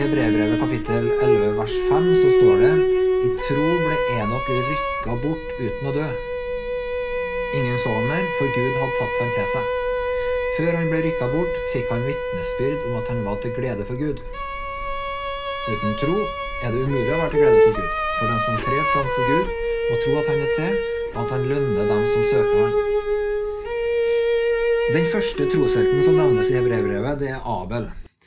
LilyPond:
\new Staff \with { instrumentName = "viola" } { \time 4/4 \tempo 4 = 71 dis'4 gis'4 fis'2 | b'4 cis''4 b'2~ | b'1~ | b'1~ |
b'4 cis''2. | b'8 a'8 dis''4 cis''8 b'8 ais'4~ | ais'4 gis'2. | ais'2 fis'2 | }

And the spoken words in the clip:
Hebreerbrevet kapittel 11 vers 5 så står det I tro ble Enok rykka bort uten å dø. Ingen så han mer, for Gud hadde tatt han til seg. Før han ble rykka bort, fikk han vitnesbyrd om at han var til glede for Gud. Uten tro er det umulig å være til glede for Gud, for den som trer framfor Gud, må tro at han er til, og at han lønner dem som søker han. Den første troshelten som nevnes i hebreerbrevet, det er Abel.